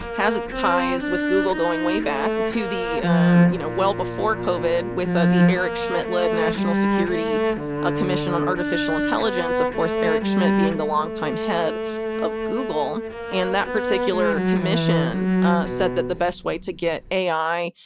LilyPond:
\new Staff \with { instrumentName = "cello" } { \time 4/4 \tempo 4 = 119 ais4 c'4 d'4 dis'4 | a4 ais4 f4 ais,4~ | ais,2 f4 ais4 | a4 g4 a4 d4~ |
d4 d'4~ d'16 b4 a8.~ | a16 g4 a2~ a8.~ | a2 ais4 b4 | gis8 fis8 e4 fis4 b,4 | }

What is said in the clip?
has its ties with Google going way back to the um, you know well before COVID with uh, the Eric Schmidt led National Security uh, Commission on Artificial Intelligence. Of course, Eric Schmidt being the longtime head of Google. And that particular commission uh, said that the best way to get AI